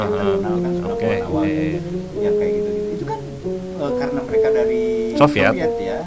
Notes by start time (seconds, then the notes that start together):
0.02 G#3
0.23 G3
0.44 F3
0.84 A#3
1.28 D#3
1.71 F3
1.92 F#3
2.15 G#3
2.99 C#3
3.43 F#3
3.86 B3
4.30 A3
5.12 D4
5.36 C4
5.60 A#3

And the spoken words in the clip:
yang ah, terkenal kan ah. 90-an Oke, awal ya, yang kayak gitu-gitu itu kan eh, karena mereka dari Soviet. ya